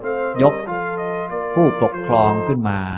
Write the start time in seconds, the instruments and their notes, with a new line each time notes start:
0.00 tuba A3, trombone C4, horn C5, trumpet F5
0.33 tuba G3, horn A#4, trumpet D#5
0.66 tuba F3, trombone F4, horn A4, trumpet F5
0.97 trumpet D#5
1.29 tuba A#3, horn A#4, trumpet D5
1.92 tuba F3, horn A4, trumpet C5
2.24 trombone D#4